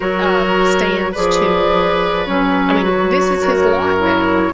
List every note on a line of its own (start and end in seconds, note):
0.00 1.14 F#3
0.00 1.12 F#4
0.00 1.11 A#4
0.00 1.12 C#5
1.11 2.28 F3
1.11 2.26 G#4
1.11 3.38 B4
1.11 2.25 D5
2.25 3.41 F#3
2.25 2.82 C#4
2.25 4.52 C#5
2.82 3.95 F#4
3.40 4.52 F#2
3.40 4.52 A#4
3.98 4.52 E4